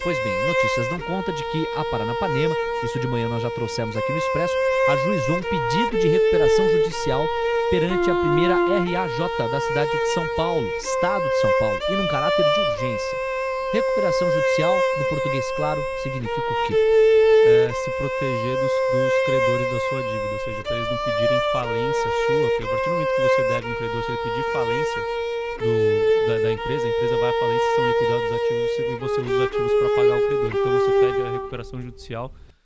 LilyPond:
\new Staff \with { instrumentName = "violin" } { \time 4/4 \tempo 4 = 61 c''4 ais'2. | c''4. ais'8 a'4 ais'4 | f'4 ais'2 c''4 | d''4 c''2.~ |
c''8 ais'8 a'4 c''2~ | c''4 d''4 ais'4 c''4 | ais'2 a'4 ais'4~ | ais'4. gis'16 g'16 gis'4 g'4 | }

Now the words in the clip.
Pois bem, notícias dão conta de que a Paranapanema, isso de manhã nós já trouxemos aqui no Expresso, ajuizou um pedido de recuperação judicial perante a primeira RAJ da cidade de São Paulo, estado de São Paulo, e num caráter de urgência. Recuperação judicial, no português claro, significa o quê? É, se proteger dos, dos credores da sua dívida, ou seja, para eles não pedirem falência sua, porque a partir do momento que você deve um credor, se ele pedir falência do, da, da empresa, a empresa vai à falência, são liquidados os ativos e você usa os ativos para pagar o credor. Então você pede a recuperação judicial